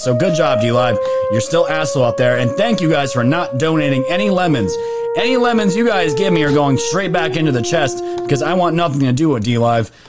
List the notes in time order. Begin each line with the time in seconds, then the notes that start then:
0.00 D#5
0.73 C5
1.45 C#5
3.71 C5
4.43 A#4
5.91 A4
6.64 A#4
7.03 F#4
7.37 F4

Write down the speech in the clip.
so good job, D Live. You're still asshole out there, and thank you guys for not donating any lemons. Any lemons you guys give me are going straight back into the chest because I want nothing to do with D Live